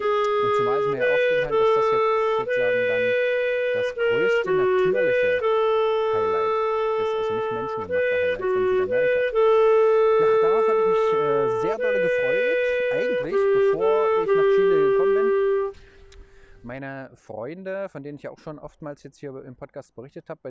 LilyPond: \new Staff \with { instrumentName = "clarinet" } { \time 4/4 \tempo 4 = 122 gis'2 b'4 a'4~ | a'4 b'2. | ais'4 fis'4 b'4 a'4~ | a'1 |
b'4 fis'4 b'4 a'4~ | a'1 | b'2. g'4 | a'4 g'2. | }